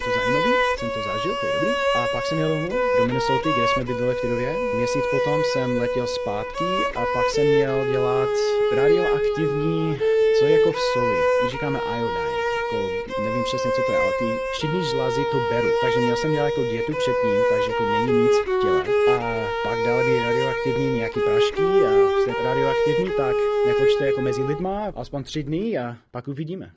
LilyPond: \new Staff \with { instrumentName = "violin" } { \time 4/4 \tempo 4 = 78 b'4 cis''2~ cis''8 b'8 | ais'8 cis''8 b'2.~ | b'8 cis''8 b'8 a'8 gis'2~ | gis'4 a'4 b'4 ais'4~ |
ais'4 c''2 ais'4~ | ais'2 b'4 ais'8 gis'8 | fis'8 gis'8 ais'2~ ais'8 gis'8 | g'4 ais'4 gis'2 | }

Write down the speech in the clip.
to zajímavý, jsem to zažil, to je dobrý. A pak jsem jel domů do Minnesota, kde jsme bydleli v Tyrově. Měsíc potom jsem letěl zpátky a pak jsem měl dělat radioaktivní, co je jako v soli. My říkáme iodine jako nevím přesně, co to je, ale ty štítní žlázy to beru. Takže měl jsem dělat jako dietu předtím, takže jako není nic v těle. A pak dále mi radioaktivní nějaký prašky a jste radioaktivní, tak nechoďte jako mezi lidma aspoň tři dny a pak uvidíme.